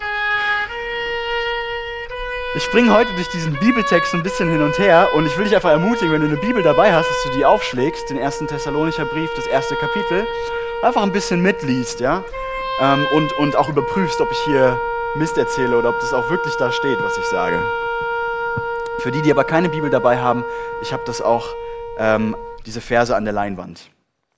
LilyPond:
\new Staff \with { instrumentName = "oboe" } { \time 4/4 \tempo 4 = 85 gis'4 ais'2 b'4~ | b'4 cis''4 b'2 | ais'4 b'2 ais'4~ | ais'1~ |
ais'4. c''2 ais'8~ | ais'1~ | ais'1~ | ais'1 | }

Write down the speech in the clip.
Ich springe heute durch diesen Bibeltext ein bisschen hin und her und ich will dich einfach ermutigen, wenn du eine Bibel dabei hast, dass du die aufschlägst, den ersten Thessalonicher Brief, das erste Kapitel, einfach ein bisschen mitliest, ja, ähm, und, und auch überprüfst, ob ich hier Mist erzähle oder ob das auch wirklich da steht, was ich sage. Für die, die aber keine Bibel dabei haben, ich habe das auch, ähm, diese Verse an der Leinwand.